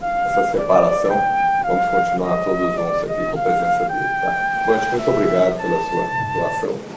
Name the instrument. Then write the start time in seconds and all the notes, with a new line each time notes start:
flute
0.00 F5
0.56 D5
1.09 G5
1.63 F5
2.21 D#5
2.77 D5
3.06 D#5
3.34 F5
3.88 G5
4.97 E5
5.57 A5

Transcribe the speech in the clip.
essa separação, vamos continuar todos juntos aqui com a presença dele. Tá? Bante, muito obrigado pela sua doação,